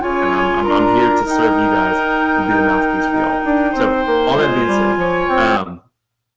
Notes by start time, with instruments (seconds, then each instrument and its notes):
0.00 bassoon C#3, clarinet F4, oboe C#5, flute G#5
0.63 bassoon D4, oboe A#4, flute A#5
1.24 bassoon D#4, clarinet D#4, flute G5
2.47 bassoon D#3
3.11 bassoon D#4
3.44 bassoon D4
3.71 bassoon C4, oboe C5
4.05 bassoon A#3
4.33 bassoon G#3, clarinet F4, flute G#5
4.67 bassoon G3
4.96 bassoon F3, oboe C#5
5.28 bassoon C4, flute G5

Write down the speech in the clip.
and I'm, I'm, I'm here to serve you guys and be the mouthpiece for y'all. So, all that being said, um,